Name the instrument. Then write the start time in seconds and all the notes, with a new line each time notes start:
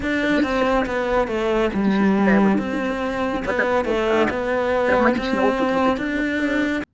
cello
0.02 D4
0.42 C4
0.86 B3
1.27 A3
1.73 G3
2.58 C4
3.45 B3
3.85 A3
4.29 B3
5.17 C4
5.96 D4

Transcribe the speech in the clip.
вот все вместе, сейчас так вот э, критично скидаю в одну кучу. И вот этот вот э, травматичный опыт вот этих вот э,